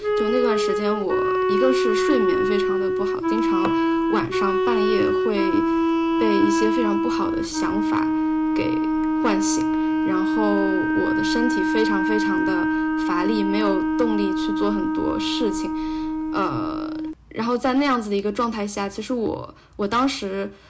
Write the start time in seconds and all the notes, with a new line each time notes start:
0.00 G#4
1.06 F#4
3.19 E4
4.28 F#4
5.33 E4
7.49 D#4